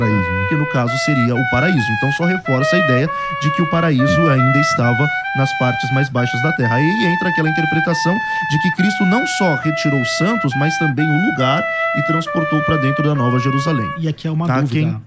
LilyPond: \new Staff \with { instrumentName = "trumpet" } { \time 4/4 \tempo 4 = 137 b'2 e''4 fis''4 | gis''4 fis''8 e''8 dis''4 cis''4~ | cis''4 d''4 e''4 fis''4 | g''2 fis''4 a''4~ |
a''4 g''4 a''2 | fis''2 e''2 | g''4 fis''4 e''2 | d''2 cis''2 | }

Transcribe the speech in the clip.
paraíso, né? Que no caso seria o paraíso. Então só reforça a ideia de que o paraíso ainda estava nas partes mais baixas da terra. Aí entra aquela interpretação de que Cristo não só retirou os santos, mas também o lugar e transportou para dentro da Nova Jerusalém. E aqui é uma Tá? dúvida.